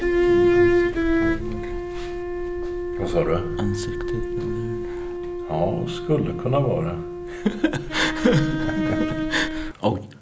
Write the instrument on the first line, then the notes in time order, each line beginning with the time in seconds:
viola
0.00 F4
0.94 E4
1.40 F4
7.89 D#4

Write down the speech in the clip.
Som ansikte eller? Vad sa du? Ansiktet eller? Ja, skulle kunna vara. Och